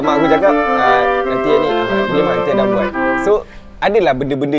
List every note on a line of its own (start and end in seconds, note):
0.00 0.41 C#4
0.00 0.42 E4
0.00 0.41 E5
0.00 0.22 A5
0.22 0.42 G5
0.41 0.65 D4
0.41 0.83 A4
0.41 1.24 D5
0.41 1.25 F5
0.65 0.84 C4
0.83 1.23 B3
0.83 1.65 G4
1.23 1.43 C4
1.23 2.69 C5
1.23 1.64 E5
1.47 1.66 B3
1.64 1.87 A3
1.64 1.86 F4
1.64 1.84 F5
1.86 2.07 G3
1.86 2.07 G4
1.86 2.07 E5
2.07 2.48 F3
2.07 2.47 A4
2.07 2.92 D5
2.47 2.91 G3
2.47 2.78 G4
2.70 2.91 B4
2.79 2.89 F4
2.90 3.32 C3
2.90 3.32 E4
2.90 3.34 G4
2.90 3.34 C5